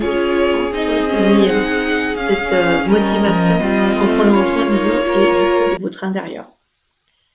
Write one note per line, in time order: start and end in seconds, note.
0.00 0.71 C#4
0.00 0.72 F4
0.00 2.88 G#4
0.00 0.73 C#5
0.71 2.15 C4
0.71 1.08 D#4
0.71 1.46 D#5
1.08 1.44 C#4
1.45 2.17 D#4
1.45 2.16 F#5
2.15 2.87 C#4
2.15 3.62 C#4
2.15 2.88 F5
2.88 3.24 G3
2.88 3.60 A#4
2.88 4.34 D#5
3.26 3.60 F3
3.60 3.95 G3
3.60 4.33 C4
3.60 5.05 F4
3.95 4.31 A3
4.33 5.77 A#3
4.33 4.70 C#4
4.33 5.77 C#5
4.70 5.03 D#4
5.03 5.76 F4
5.03 5.77 A#4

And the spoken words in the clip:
entretenir cette motivation en prenant soin de vous et du coup de votre intérieur.